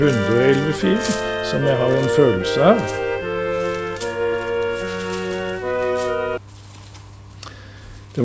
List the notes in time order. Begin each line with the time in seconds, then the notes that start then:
0.00 G3 G4 A#4 D5
0.78 A3 F4 C5 D#5
1.60 A#3 D5
2.00 A#4
2.40 D#3 G4 C5
3.20 F3 F4 A4
3.99 A#3 A#4 C#5
4.80 F#3 F#4
5.60 B3 B4 D#5
6.04 A#4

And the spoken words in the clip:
111.4 som jeg har en følelse av. Det